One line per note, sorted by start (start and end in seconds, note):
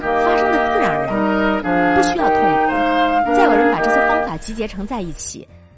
0.00 1.08 D#3
0.00 1.09 A#3
0.00 1.08 G4
0.00 1.61 D#5
1.08 1.62 G3
1.08 1.60 D#4
1.08 1.62 A#4
1.60 2.17 F3
1.60 2.14 D4
1.60 2.16 G#4
1.60 2.16 F5
2.17 2.70 D#3
2.17 3.23 D#4
2.17 2.67 G4
2.17 2.70 G5
2.67 3.24 G#3
2.67 3.21 C5
2.67 3.75 F5
3.23 3.76 A#3
3.23 3.76 D4
3.23 3.49 A#4
3.49 3.75 G#4
3.75 4.29 D#3
3.75 4.30 A#3
3.75 4.30 G4
3.75 4.29 D#5